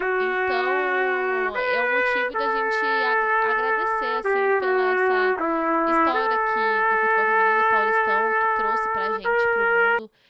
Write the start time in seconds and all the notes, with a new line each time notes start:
0.00 F#4
1.54 B4
2.34 A4
4.24 G4
4.61 F#4
5.39 E4
6.14 A4
9.24 A#4